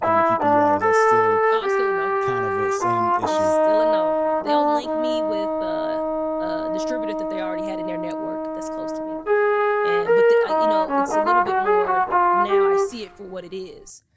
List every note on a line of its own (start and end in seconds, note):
0.02 0.40 E4
0.40 0.80 D4
0.80 1.61 A4
1.61 2.81 G4
2.81 3.21 F4
3.25 4.44 D#4
4.44 4.83 D4
4.83 9.25 D#4
9.25 10.05 G#4
10.05 10.46 A#4
10.48 10.87 D#4
10.87 11.08 C#4
11.11 11.25 D#4
11.25 11.46 F4
11.46 11.65 F#4
11.65 11.85 G#4
11.87 12.07 F#4
12.11 12.48 F4
12.48 12.88 G4